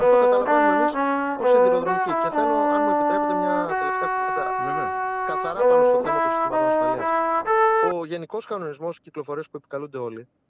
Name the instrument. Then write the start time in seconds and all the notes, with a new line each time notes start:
trombone
0.00 B3
0.46 D4
0.93 C#4
1.42 B3
1.85 F#4
2.08 E4
2.32 D4
3.68 F#4
5.57 B3
6.05 E4
6.51 D#4
6.98 E4
7.45 A4